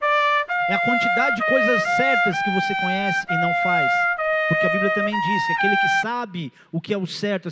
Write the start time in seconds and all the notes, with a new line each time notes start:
0.01 D5
0.48 F5
1.39 D#5
1.85 F5
2.32 G5
3.27 F5
4.17 D#5
5.11 A#5
5.58 G5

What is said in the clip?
É a quantidade de coisas certas que você conhece e não faz. Porque a Bíblia também diz que aquele que sabe o que é o certo a